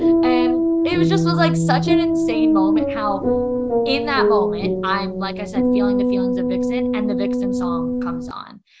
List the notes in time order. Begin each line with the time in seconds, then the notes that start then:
0.00 E4
0.92 E3
1.85 E4
2.30 D#4
2.75 C#4
3.23 B3
3.69 A#3
4.15 G#3
4.62 F#3
5.54 B3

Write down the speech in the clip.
And it was just was like such an insane moment how in that moment, I'm like I said, feeling the feelings of Vicsen, and the Vicsen song comes on.